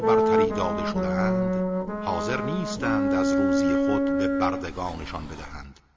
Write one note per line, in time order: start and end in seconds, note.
0.00 0.46 A3
0.49 0.93 G#3
0.93 1.85 F#3
1.85 2.78 G#3
2.78 4.62 C#4